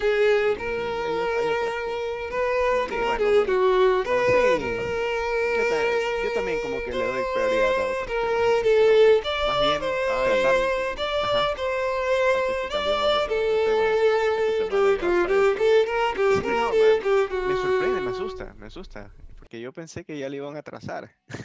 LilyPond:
\new Staff \with { instrumentName = "violin" } { \time 4/4 \tempo 4 = 104 gis'4 ais'2. | b'4 ais'8 gis'8 fis'4 b'4 | ais'1 | c''2 ais'4 a'4 |
d''4 c''2 d''4 | c''2 d''4 a'4~ | a'4. g'8 f'8 g'8 a'8 ais'8 | g'8 ais'8 a'8 g'8 fis'2 | }